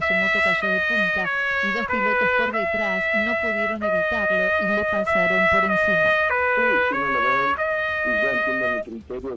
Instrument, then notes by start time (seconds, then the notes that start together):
trumpet
0.00 E5
0.61 D#5
1.24 C#5
1.88 B4
2.52 E5
3.81 D#5
5.05 E5
5.68 D#5
6.30 B4
6.92 C#5
7.57 D#5